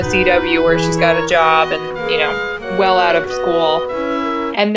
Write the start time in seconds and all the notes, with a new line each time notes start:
0.00 B3 D#4 F#4 B4
0.66 E3 E4 G#4
0.96 A#4 C#5
1.29 B3 F#4 B4 D#5
1.94 A#3 G#4 F5
2.30 G#3
2.58 A#3 F#4 C#5 F#5
3.25 B3 B4 D#5
3.88 C#4 E4 E5
4.22 A#4